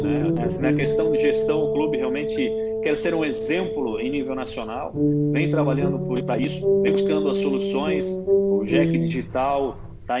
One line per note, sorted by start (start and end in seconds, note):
0.00 0.20 D3
0.20 0.41 E3
0.43 0.60 F#3
0.60 0.81 D3
0.81 4.94 A3
4.94 5.76 D3
5.80 6.61 F#3
6.61 7.84 G3
7.84 8.25 F#3
8.25 8.67 G3
8.69 9.10 E3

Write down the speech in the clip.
né? Na questão de gestão, o clube realmente quer ser um exemplo em nível nacional vem trabalhando para isso, vem buscando as soluções. O Jack Digital está